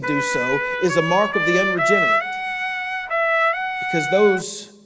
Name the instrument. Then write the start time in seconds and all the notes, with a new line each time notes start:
trumpet
0.02 B4
0.88 C#5
1.32 D5
1.77 E5
2.21 F#5
3.09 E5
3.53 F#5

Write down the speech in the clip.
do so is a mark of the unregenerate. Because those